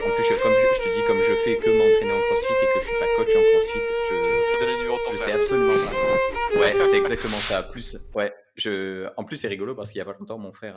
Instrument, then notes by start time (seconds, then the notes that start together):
violin
0.00 A#4
0.37 C5
0.78 A#4
1.62 A4
2.02 A#4
2.42 C5
2.86 A#4
3.26 A4
3.66 A#4
5.30 G#4
5.48 G4
5.91 C5
6.34 A#4
6.50 G#4
6.71 G4